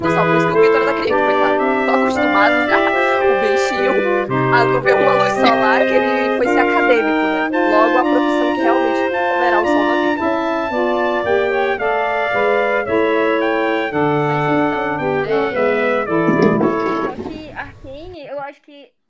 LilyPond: <<
  \new Staff \with { instrumentName = "trumpet" } { \time 4/4 \tempo 4 = 112 b'4 c''4 d''4 e''4 | f''4 e''4 d''2 | c''4 d''4 dis''2 | f''4 g''4 a''4 ais''4~ |
ais''4 a''4 ais''4 a''4~ | a''4 g''4 f''2 | e''4 g''4 fis''2 | g''8 fis''8 e''4 d''4 cis''4 | }
  \new Staff \with { instrumentName = "clarinet" } { \time 4/4 gis'4 a'4 g'2 | d''4. c''4. b'4 | g'4 b'4 c''2 | ais'2 c''4 d''4 |
c''2 d''4 e''4 | d''4. cis''8 d''2 | cis''2 a'2 | g'8 a'8 b'4 a'8 gis'8 a'4 | }
  \new Staff \with { instrumentName = "saxophone" } { \time 4/4 e'2 d'4. c'8~ | c'8 b8 g'2~ g'8 f'8 | dis'4 g'2 gis'4 | f'4 dis'4 f'2 |
g'4 f'2 e'4 | f'4 g'4 a'4 b'4 | e'2 d'2~ | d'8 cis'8 b4 e'2 | }
  \new Staff \with { instrumentName = "tuba" } { \time 4/4 e4 a4 b4 c'4 | d'4 e'8 f'8 g'4 g4 | c4 g4 c'2 | d'4 dis'2 d'4 |
e'4 f'4 d'4 cis'4 | b4 ais4 a4 gis4 | a2 d4 d'8 cis'8 | b8 a8 gis4 e4 a4 | }
>>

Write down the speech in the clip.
do sol. Por isso que o Vitor é daquele jeito, coitado. Tô acostumado já, o bichinho, a não ver uma luz solar, que ele foi ser acadêmico, né? Logo, a profissão que realmente nunca verá o sol na vida. Sim. Sim. Mas então, é... Só que Arcane, eu acho que